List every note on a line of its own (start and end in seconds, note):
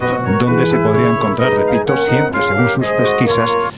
0.00 0.44 B2
0.00 0.68 F#4
0.00 0.23 B4
0.00 0.22 D#5
0.24 0.47 A#4
0.24 0.45 C#5
0.45 0.93 E3
0.45 1.17 G#4
0.45 0.92 B4
0.72 1.42 E4
0.92 1.39 C#3
0.92 1.37 C#5
1.17 1.38 A#4
1.37 1.85 G#3
1.37 1.87 D#4
1.37 1.84 B4
1.37 1.61 D#5
1.67 1.72 F5
1.67 1.84 G#5
1.85 2.09 A#3
1.85 2.07 C#4
1.85 2.34 A#4
1.85 2.33 F#5
2.07 2.32 C4
2.07 2.31 D#4
2.32 2.79 C#4
2.32 2.55 F4
2.32 2.56 G#4
2.32 2.79 F5
2.56 2.80 G4
2.56 2.79 A#4
2.79 3.22 G#3
2.79 3.04 G#4
2.79 3.24 C5
2.79 3.26 D#5
3.04 3.27 F#4
3.22 3.69 A#3
3.22 3.70 A#4
3.22 3.70 C#5
3.29 3.70 F4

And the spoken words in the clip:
dónde se podría encontrar, repito, siempre según sus pesquisas,